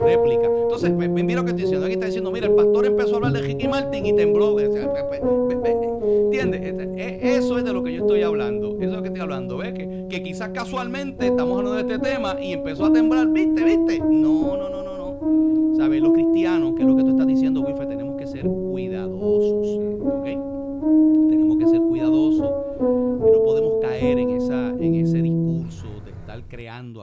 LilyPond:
\new Staff \with { instrumentName = "tuba" } { \time 4/4 \tempo 4 = 75 ais4 f4 fis4 gis4 | cis8 cis'8 gis4 cis'8 b8 ais8 gis8 | fis4 b4 gis4 fis4~ | fis2 b4 cis'4 |
dis'4 e'8 dis'8 cis'4 dis'4 | e'4 c'4 cis'4 fis4 | gis4 cis'4 dis'4 e'8 dis'8 | cis'8 b8 a4 b4 e4 | }